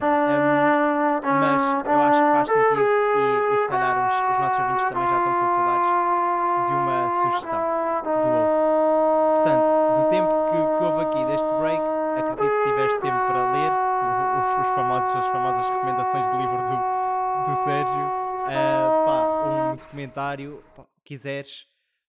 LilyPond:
\new Staff \with { instrumentName = "trombone" } { \time 4/4 \tempo 4 = 97 d'2 cis'4 d'4 | a'8 gis'4. fis'2 | f'1 | e'4 dis'2.~ |
dis'1 | gis'4 fis'2.~ | fis'1~ | fis'2 dis'2 | }